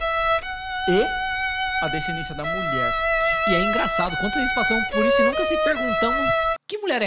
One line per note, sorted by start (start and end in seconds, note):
0.00 0.41 E5
0.41 2.43 F#5
2.43 4.07 E5
4.09 4.91 F#5
4.91 5.32 C#5
5.32 5.73 D#5
5.75 6.56 E5